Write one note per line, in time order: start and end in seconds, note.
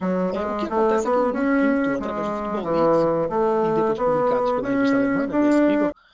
0.00 0.33 F#3
0.34 0.67 G#3
0.69 1.02 A3
1.04 1.32 B3
1.32 1.98 C#4
1.99 2.63 G#3
2.63 3.28 E3
3.29 3.95 A3
3.97 4.61 B3
4.61 5.27 C#4
5.31 5.92 D4